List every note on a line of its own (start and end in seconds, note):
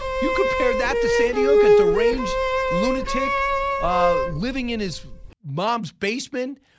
0.00 0.86 C5
0.89 1.32 A#4
1.33 1.95 G#4
1.95 2.16 A#4
2.17 3.03 C5
3.05 3.87 C#5
3.87 4.30 C5